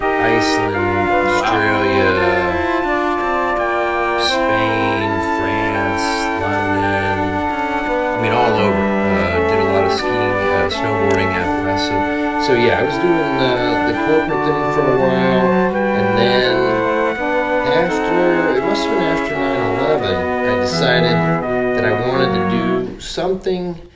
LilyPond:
<<
  \new Staff \with { instrumentName = "trumpet" } { \time 4/4 \tempo 4 = 84 dis''4 f''4 g''4 a''4~ | a''4 g''2 a''4 | g''4 fis''8 g''8 fis''2 | e''2 d''4 e''4 |
fis''4.~ fis''16 g''4~ g''16 fis''8 g''8 | a''2 g''4 fis''4~ | fis''2 e''2 | dis''4 e''4 dis''4 cis''4 | }
  \new Staff \with { instrumentName = "flute" } { \time 4/4 ais'4. b'8 c''2 | d''2 c''8 ais'8 a'4~ | a'2. b'4~ | b'4 a'8 g'8 fis'8 d'8 a'4~ |
a'1 | d''4 c''4 b'4 c''4 | b'4 a'8 gis'4. fis'4~ | fis'4 gis'4 fis'4. e'8 | }
  \new Staff \with { instrumentName = "saxophone" } { \time 4/4 g'4 f'4 e'4 f'4~ | f'2 e'2~ | e'4 d'2.~ | d'4 cis'4 d'8 g'8 cis'4 |
d'2 e'4 d'8 e'8 | fis'2. e'4 | d'4 dis'4 e'4 cis'4 | b2. ais4 | }
  \new Staff \with { instrumentName = "cello" } { \time 4/4 dis'4 d'4 c'4 f'8 e'8 | d'8 c'8 ais4 c'4 cis'4~ | cis'4 d'4. cis'8 b8 a8 | g4 a4 b4 a4 |
d'2 cis'4 d'4 | d4 fis4 g4 a4 | b4 c'4 cis'4 ais4 | b4 e4 b,4 fis4 | }
>>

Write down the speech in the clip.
Iceland, Australia, Spain, France, London. I mean, all over. Uh, did a lot of skiing, uh, snowboarding out west. So, so yeah, I was doing the the corporate thing for a while, and then after it must have been after 9-11 i decided that i wanted to do something